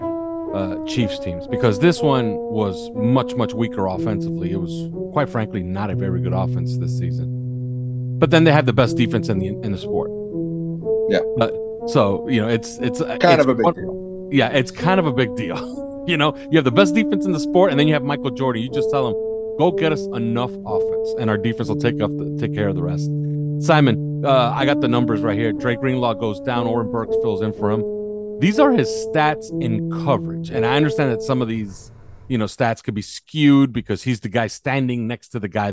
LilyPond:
\new Staff \with { instrumentName = "tuba" } { \time 4/4 \tempo 4 = 61 e'8 dis'8 cis'8 b8 ais4 b4 | e4 fis4 b,2~ | b,4 e8 fis8 gis8 e8 a4 | ais4 b4 fis4 b4 |
cis'4 d'4 b4 a4 | g4 a4 d2~ | d4 d'4 cis'4 b8 a8 | gis4 a4 e4 a4 | }